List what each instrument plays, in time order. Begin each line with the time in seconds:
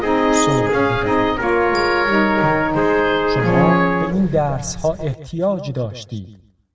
0.00 double bass C4, saxophone D#4, trumpet G#4, oboe D#5
0.71 saxophone C#4, double bass C#4, oboe F5
1.03 double bass C4, saxophone D#4, oboe D#5
1.36 double bass A#3, saxophone F4, trumpet A#4, oboe C#5
1.72 double bass G#3
2.06 double bass G3, saxophone D#4
2.41 double bass D#3
2.74 double bass G#3, trumpet G#4, oboe C5
3.43 double bass F3, saxophone C#4, oboe C#5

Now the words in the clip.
سوق بدهند. شما به این درس ها احتیاج داشتید.